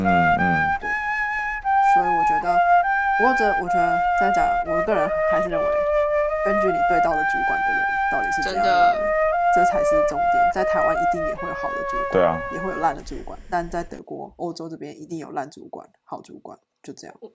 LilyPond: \new Staff \with { instrumentName = "flute" } { \time 4/4 \tempo 4 = 148 f''4 g''4 gis''2 | g''4 gis''4 f''4 g''4~ | g''4 f''2~ f''8 dis''8 | d''8 dis''4 d''2 dis''8~ |
dis''8 f''4 g''2~ g''8~ | g''4 f''4 dis''4 f''4 | d''4 f''4 dis''4 f''8 dis''8 | cis''1 | }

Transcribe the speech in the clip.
嗯嗯，对所以我觉得，不过这我觉得在讲，我个人还是认为，根据你对到的主管的人到底是怎样的人，这才是重点。在台湾一定也会有好的主管，对啊，也会有烂的主管，但在德国、欧洲这边一定有烂主管、好主管，就这样。